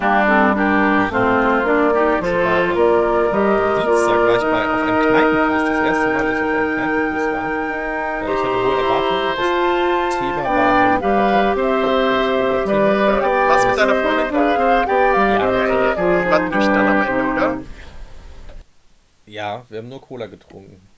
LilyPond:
<<
  \new Staff \with { instrumentName = "flute" } { \time 4/4 \tempo 4 = 109 g'8 a'8 ais'4 c''4 d''4 | c''4 d''4 dis''4 d''4 | dis''2 g''2~ | g''2. ais''4~ |
ais''4 a''2 g''4 | f''4 e''2 d''4 | g''4 dis''4 f''4 g''8 f''8 | dis''4 d''8 c''8 b'4 c''4 | }
  \new Staff \with { instrumentName = "oboe" } { \time 4/4 d'4 g'4 f'4. g'8 | a'4 ais'2.~ | ais'1~ | ais'2. c''4~ |
c''2. d''4 | b'4 c''2 b'4 | d''4 c''4 b'8 c''8 d''4 | c''8 ais'8 gis'4 g'2 | }
  \new Staff \with { instrumentName = "clarinet" } { \time 4/4 ais8 c'8 d'4 c'4 d'8 dis'8 | f'2 g'4 f'4 | dis'1~ | dis'2. g'4~ |
g'4 f'2 d'4 | g'1~ | g'2 gis'4 g'4~ | g'4 f'8 dis'8 d'4 dis'4 | }
  \new Staff \with { instrumentName = "bassoon" } { \time 4/4 g2 a4 ais4 | f4 ais4 g8 gis8 ais4 | dis1~ | dis2 dis'2 |
e'4 f'2 b4 | g4 c'2 g4 | b4 c'8 dis'8 d'8 c'8 b8 g8 | c'4 f4 g4 c4 | }
>>